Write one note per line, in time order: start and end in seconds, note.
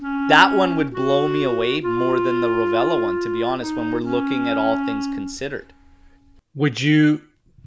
0.00 0.90 C#4
0.91 1.80 F#4
1.80 3.58 F4
3.58 4.01 D#4
4.01 5.35 C#4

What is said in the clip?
that one would blow me away more than the Rovella one, to be honest, when we're looking at all things considered. Would you